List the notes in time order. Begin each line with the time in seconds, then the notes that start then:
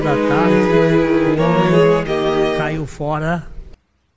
0.00 G#3 D#4 G#4 B4
0.36 F#3
0.69 E3 E4
1.03 D#3
1.37 E3 A#3 A#4 C#5
1.71 G#3 G#4
2.04 D#3 A#3 G4 D#5